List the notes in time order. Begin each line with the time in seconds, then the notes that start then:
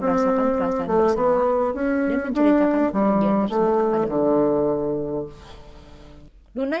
0.00 C4
0.86 A3
1.15 B3
1.74 C#4
2.33 D4
2.92 G3
3.49 A3
4.08 D3